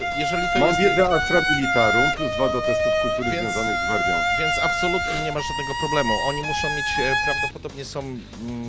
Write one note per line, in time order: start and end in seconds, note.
0.00 1.07 F5
1.10 1.62 F#5
1.62 2.15 F5
2.16 3.21 D#5
3.21 5.35 F5
5.38 6.43 A#5
6.43 7.50 G#5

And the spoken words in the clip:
Jeżeli to Mam jest. wiedzę Astra Militarum plus dwa do testów kultury Więc- związanych z gwardią. Więc absolutnie nie ma żadnego problemu. Oni muszą mieć, e, prawdopodobnie są mm,